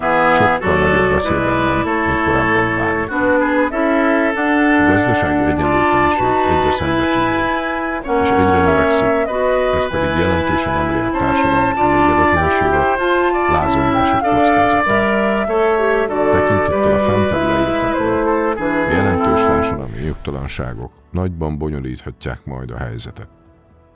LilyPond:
<<
  \new Staff \with { instrumentName = "flute" } { \time 4/4 \tempo 4 = 97 e''4 d''2 cis''4~ | cis''4 b'4 e''4 fis''4~ | fis''4 a''2 gis''4~ | gis''4 fis''4 e''4 dis''4 |
gis''2 a''2 | g''4 a''4. g''8 f''4 | e''2 d''2 | e''4 c''4 b'8 a'4. | }
  \new Staff \with { instrumentName = "oboe" } { \time 4/4 gis'4 a'4 b'4 a'4~ | a'4 fis'8 gis'8 a'2~ | a'4 d''4 b'2~ | b'4 cis''2 b'4~ |
b'2 c''4 d''4~ | d''8 c''4 d''8 e''4 d''4~ | d''4 cis''4 a'4 b'4~ | b'4. a'8 gis'4 e'4 | }
  \new Staff \with { instrumentName = "clarinet" } { \time 4/4 b4 fis'4 e'2~ | e'4 d'4 e'4 d'4~ | d'4 f'4 fis'4 e'4~ | e'4 cis'2 fis'4 |
e'2. f'4 | g'4 f'4 e'4 a'4 | ais'4 a'8 g'8 fis'4 g'8 fis'8 | e'2 d'8 c'4. | }
  \new Staff \with { instrumentName = "bassoon" } { \time 4/4 e4 fis4 gis4 a4~ | a4 b4 cis'4 d'4~ | d'2 dis'4 e'4~ | e'4 ais2 b4 |
e4 e'4 cis'4 d'4 | e'4 f'4 cis'4 d'4 | g4 a4 d4 g4 | gis4 a4 e4 a,4 | }
>>